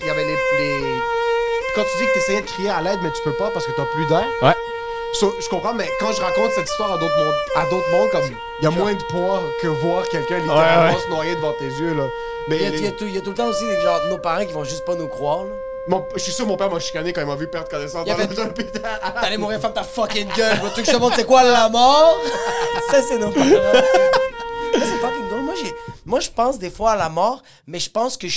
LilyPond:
\new Staff \with { instrumentName = "violin" } { \time 4/4 \tempo 4 = 74 c''4 ais'4 c''4 ais'4~ | ais'2.~ ais'16 c''8.~ | c''16 d''4 c''4 ais'4.~ ais'16~ | ais'1~ |
ais'8 d''4 c''2~ c''8~ | c''1~ | c''2. ais'4~ | ais'4 c''4 ais'2 | }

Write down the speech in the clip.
Il y avait les... les... Puis quand tu dis que tu essayais de crier à l'aide, mais tu peux pas parce que t'as plus d'air. Ouais. So, je comprends, mais quand je raconte cette histoire à d'autres mondes, à d'autres mondes, comme, il y a moins de poids que voir quelqu'un littéralement Ouais, ouais. se noyer devant tes yeux, là. Mais Il y, a, les- il y a tout, il y a tout le temps aussi des, genre, nos parents qui vont juste pas nous croire. Là. mon- je suis sûr mon père m'a chicané quand il m'a vu perdre connaissance dans fait- l'hôpital. T'allais mourir, ferme ta fucking gueule. Je veux que je te montre c'est quoi la mort. Ça, c'est nos parents. tu sais. Ça, c'est fucking cool. Moi, j'ai, moi, je pense des fois à la mort, mais je pense que je